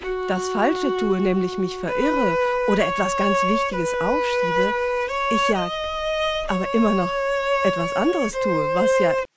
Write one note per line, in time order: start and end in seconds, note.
0.03 1.87 F#4
1.87 2.79 B4
2.79 3.72 C#5
3.72 5.08 B4
5.08 5.54 C#5
5.55 6.47 D#5
6.47 8.32 C#5
8.32 9.25 C5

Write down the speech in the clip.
das Falsche tue, nämlich mich verirre oder etwas ganz Wichtiges aufschiebe, ich ja aber immer noch etwas anderes tue, was ja